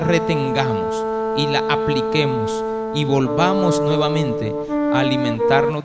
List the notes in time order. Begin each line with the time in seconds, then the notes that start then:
0.00 A3
3.23 D3
4.67 D4
5.37 A#3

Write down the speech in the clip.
retengamos y la apliquemos y volvamos nuevamente a alimentarnos